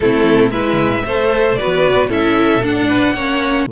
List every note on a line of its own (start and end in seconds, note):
0.00 0.49 A3
0.00 0.51 C4
0.00 0.51 E4
0.00 0.51 A4
0.49 1.02 G#3
0.49 1.04 E4
0.49 1.04 B4
0.49 1.55 E5
1.05 1.58 A3
1.05 1.58 A4
1.05 1.58 C5
1.55 2.09 B3
1.55 2.09 F#4
1.55 2.08 B4
1.55 2.07 D5
2.08 2.62 C#4
2.08 2.61 E4
2.08 2.87 A4
2.08 2.64 E5
2.63 3.14 D4
2.63 3.15 D4
2.63 3.66 F#5
2.88 3.14 B4
3.14 3.66 A#3
3.14 3.66 C#4
3.14 3.66 C#5